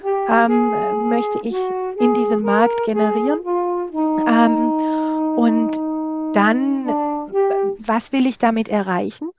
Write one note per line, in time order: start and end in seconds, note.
0.00 0.45 G4
0.45 1.42 G#4
1.48 1.94 F#4
1.94 2.41 G#4
2.41 2.90 A#4
2.90 3.39 G#4
3.41 3.89 F4
3.89 6.82 D#4
6.82 7.30 D4
7.30 7.78 G4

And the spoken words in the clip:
ähm, möchte ich in diesem Markt generieren. Ähm, und dann was will ich damit erreichen?